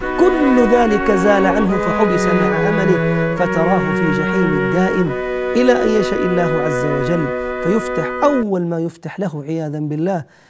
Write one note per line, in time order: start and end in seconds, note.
0.00 0.84 B3
0.00 0.86 D#4
0.00 1.70 F#4
0.00 0.86 B4
0.86 1.68 A#3
0.86 1.69 C#4
0.86 1.67 C#5
1.67 2.10 G#3
1.67 3.38 G#4
1.67 3.36 B4
1.67 2.51 D#5
2.10 2.53 F#3
2.51 3.37 E3
2.51 5.05 C#5
3.36 5.09 F#3
3.36 8.43 F#4
3.36 5.05 A#4
5.06 8.43 B3
5.06 8.43 B4
5.06 8.43 D#5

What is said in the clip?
كل ذلك زال عنه فحبس مع عمله. فتراه في جحيم دائم. إلى أن يشاء الله عز وجل فيفتح أول ما يفتح له عياذا بالله